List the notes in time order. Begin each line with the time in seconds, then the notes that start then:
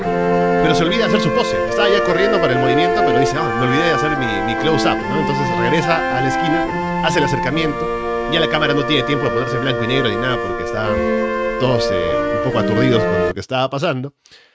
0.00 F3 C4 A4 F5
0.84 A3 F4 C5
1.67 A#3 A#4 D5
2.09 C4 E5
2.49 D4 A4 F5
2.92 C4
3.33 A#3 D5 G5
4.15 E4 C5
4.61 A3
5.01 G3 F4 A5
5.44 F3
5.82 C4 G5
6.26 E4
6.66 F3 F4 A5
7.50 A#3 A#4 D5
10.84 A3 C5
11.66 A#3 A#4 D5
12.11 D4
12.50 G3 D#4 D#5
12.94 F3 F4 A4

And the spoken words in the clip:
Pero se olvida hacer su pose. Estaba ya corriendo para el movimiento, pero dice, ah, me olvidé de hacer mi, close-up, ¿no? Entonces regresa a la esquina, hace el acercamiento. Ya la cámara no tiene tiempo de ponerse en blanco y negro ni nada porque estaban todos eh, un poco aturdidos con lo que estaba pasando.